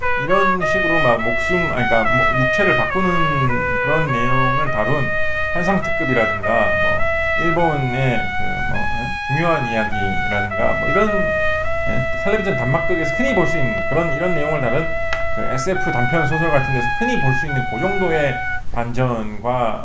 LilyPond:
\new Staff \with { instrumentName = "trumpet" } { \time 4/4 \tempo 4 = 103 b'8 cis''8 dis''4 e''4 fis''8 e''8 | dis''4 cis''4 b'4 cis''4 | dis''2 e''4 dis''4 | e''4 fis''2 gis''4~ |
gis''4 fis''4 e''4 dis''4 | e''1~ | e''2. fis''4 | gis''2 fis''2 | }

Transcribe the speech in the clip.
이런 식으로 막 목숨, 아니 그러니까 뭐 육체를 바꾸는 그런 내용을 다룬 환상 특급이라든가 뭐 일본의 그뭐 어? 기묘한 이야기라든가 뭐 이런 예? 텔레비전 단막극에서 흔히 볼수 있는 그런 이런 내용을 다룬 그 SF 단편 소설 같은 데서 흔히 볼수 있는 그 정도의 반전과